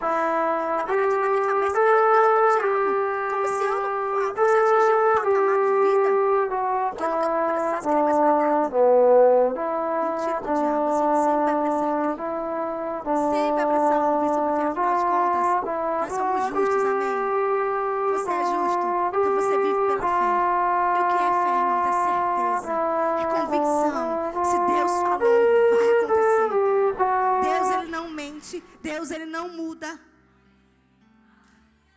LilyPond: \new Staff \with { instrumentName = "trombone" } { \time 4/4 \tempo 4 = 69 e'4 g'4 a'4 g'4~ | g'4 a'4 g'4. fis'8 | e'4 d'4 b4 e'4 | d'2 e'4 d'4~ |
d'4 f'4 e'8 fis'8 g'4~ | g'4 f'4 g'4 f'4~ | f'2 e'4 d'8 e'8 | f'4 ais'4 a'8 g'8 fis'4 | }